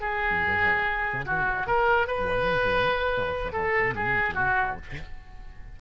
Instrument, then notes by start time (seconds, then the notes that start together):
oboe
0.00 G#4
1.25 F#4
1.66 A#4
2.07 B4
3.52 A4
3.95 G#4
4.34 F#4